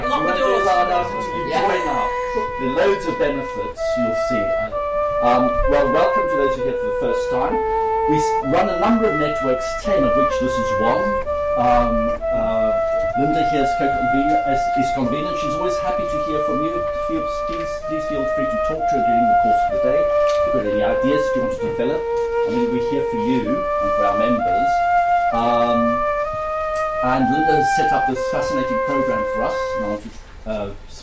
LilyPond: \new Staff \with { instrumentName = "flute" } { \time 4/4 \tempo 4 = 64 d''4 b'2. | e''4 d''4 c''4 b'4 | a'4 e''4. d''8 c''4 | d''4 e''4 f''2 |
d''2. dis''4 | f''4 d''4 c''4 ais'4~ | ais'4 d''4 f''4 d''4 | dis''4 g''4 c''2 | }